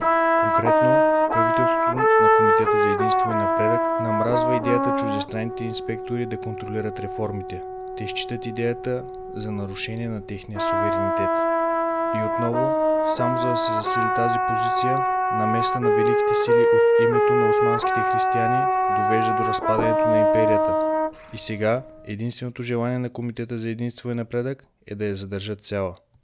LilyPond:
\new Staff \with { instrumentName = "trombone" } { \time 4/4 \tempo 4 = 91 e'4 dis'4 e'4 a'4 | gis'8 fis'8 e'4. dis'8 cis'4 | fis'1~ | fis'1 |
e'2. dis'4 | e'4 fis'2. | gis'4 ais'4 gis'4 fis'4~ | fis'4.~ fis'16 e'16 dis'2 | }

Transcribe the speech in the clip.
Конкретно, правителството на Комитета за единство и напредък намразва идеята чуждестранните инспектори да контролират реформите. Те считат идеята за нарушение на техния суверенитет. И отново, само за да се засили тази позиция, наместа на великите сили от името на османските християни довежда до разпадането на империята. И сега единственото желание на Комитета за единство и напредък е да я задържат цяла.